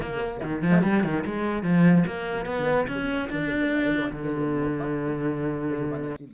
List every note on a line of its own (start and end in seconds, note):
0.00 0.40 A#3
0.43 0.62 D#3
0.62 0.83 F3
0.83 1.03 G3
1.03 1.24 D#3
1.25 1.63 G#3
1.63 2.04 F3
2.06 2.45 A#3
2.45 2.86 B3
2.87 3.28 C#4
3.29 4.11 D4
4.12 6.16 D3